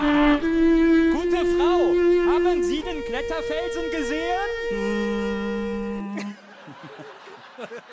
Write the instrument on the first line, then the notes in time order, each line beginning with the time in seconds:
viola
0.00 D4
0.41 E4
1.18 F4
2.81 A#4